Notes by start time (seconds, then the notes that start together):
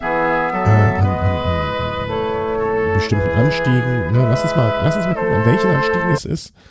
0.00 E3 B3 G#4 E5
0.52 F#3 A4
1.03 G#3 B4 D#5
1.56 E4
2.07 A3 C#5
2.58 A4
3.10 E3 G#4 B4
4.12 G#3 B4 E5
5.14 A3 A4 C5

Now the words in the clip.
äh, an, an, an, an bestimmten Anstiegen. Ne? Lass uns mal, lass uns mal gucken, an welchen Anstiegen es ist.